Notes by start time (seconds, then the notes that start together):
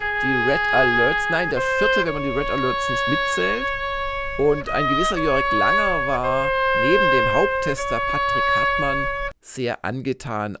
0.00 G#4
1.55 C5
2.05 C#5
4.66 D#5
5.15 C#5
6.22 C5
7.76 C#5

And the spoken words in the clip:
die Red Alerts, nein, der vierte, wenn man die Red Alerts nicht mitzählt. Und ein gewisser Jörg Langer war neben dem Haupttester Patrick Hartmann sehr angetan.